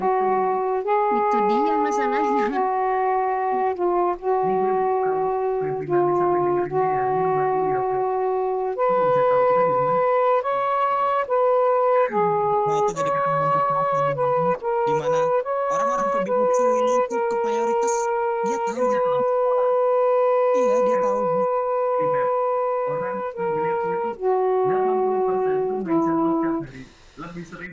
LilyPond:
\new Staff \with { instrumentName = "saxophone" } { \time 4/4 \tempo 4 = 72 fis'4 gis'2 fis'4~ | fis'8 f'8 fis'2 f'4 | fis'2~ fis'8 b'4.~ | b'8 cis''4 b'4 gis'4 cis''8~ |
cis''4 b'8 ais'8 b'8 cis''4 b'8~ | b'8 ais'2 b'4.~ | b'1 | ais'4 fis'2 e'4 | }